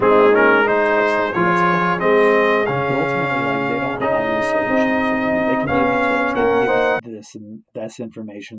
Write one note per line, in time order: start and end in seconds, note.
0.00 1.32 G#3
0.00 0.32 C4
0.00 0.65 D#4
0.00 0.34 G#4
0.32 0.65 C#4
0.32 0.67 A#4
0.65 1.32 D#4
0.65 6.31 G#4
0.65 1.32 C5
1.32 2.01 F3
1.32 1.99 F4
1.32 1.99 C#5
1.99 2.68 G#3
1.99 2.65 C4
1.99 2.65 D#5
2.65 3.99 C#3
2.65 4.00 C#4
2.65 3.99 F5
3.99 4.66 C#4
3.99 5.67 D#4
3.99 5.66 D#5
4.68 5.68 C4
5.66 6.35 B3
5.66 6.67 C#4
5.66 6.33 F5
6.34 6.99 A#3
6.34 6.66 A#4
6.34 6.99 F#5
6.66 6.99 D#4
6.66 6.99 C5